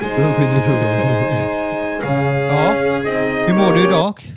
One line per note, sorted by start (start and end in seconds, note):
0.00 2.02 G#3
0.00 2.02 D#4
0.00 2.01 C5
0.00 2.02 G#5
2.01 2.54 C#3
2.01 3.03 C#4
2.01 3.53 G#4
2.01 3.02 F5
2.54 3.04 C#4
3.04 3.55 C4
3.04 3.80 D#4
3.04 3.50 D#5
3.50 4.02 A#3
3.50 4.02 G4
3.50 4.01 C#5
3.80 4.02 C#4